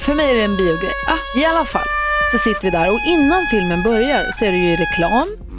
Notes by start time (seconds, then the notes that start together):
0.00 C#5
1.72 D5
2.62 G#5
3.91 F#5
4.36 G#5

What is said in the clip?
För mig är det en biogrej. I alla fall så sitter vi där och innan filmen börjar så är det ju reklam.